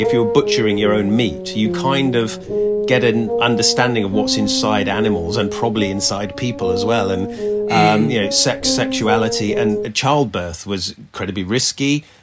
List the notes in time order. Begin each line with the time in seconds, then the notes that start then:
0.00 A#3
0.40 G#3
0.83 F#3
1.63 F3
2.03 F#3
2.48 G#3
3.27 A#3
4.12 C4
4.91 G#3
5.77 C#4
6.59 A#3
7.36 G#3
8.20 C#4
8.63 C4
9.04 A#3
9.49 G#3